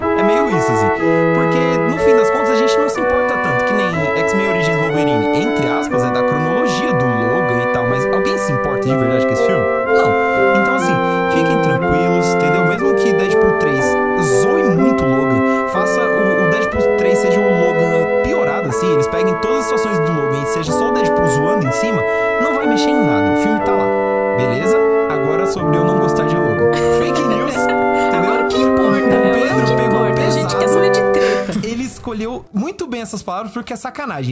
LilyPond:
<<
  \new Staff \with { instrumentName = "trumpet" } { \time 4/4 \tempo 4 = 61 e''2. d''4 | e''4 fis''4 d''2~ | d''4 e''4 f''4 g''4 | f''4 d''2 e''4 |
d''4 e''2 cis''4~ | cis''4 d''4 e''4 fis''4 | e''2 d''2 | f''4 dis''2 d''4 | }
  \new Staff \with { instrumentName = "horn" } { \time 4/4 gis'8 a'8 b'4 cis''4 b'4 | a'2 b'2~ | b'4 c''2 ais'4 | a'4 g'2. |
a'4 b'2 a'4~ | a'4 gis'4 a'2 | b'4 a'8 g'8 f'2 | g'2 fis'4 g'4 | }
  \new Staff \with { instrumentName = "trombone" } { \time 4/4 e'8 fis'8 gis'4 a'4 fis'4 | e'4 d'8 e'8 fis'2 | g'2 c'2~ | c'4 ais8 a8 d'8 b8 c'4~ |
c'4 b2 e'4~ | e'4 d'4 e'4 d'4~ | d'4 cis'4 a4 ais8 c'8 | d'4 c'8 b8 a4 b4 | }
  \new Staff \with { instrumentName = "tuba" } { \time 4/4 e'4 e4 a4 b4 | cis'4 d'4 b2 | g4 c'8 ais8 a8 g8 f8 e8 | f4 g8 a8 b8 g8 c'4 |
fis4 gis2 a4~ | a4 b4 cis'4 d'4 | g4 a4 d4 ais4 | b4 c'4 c4 g4 | }
>>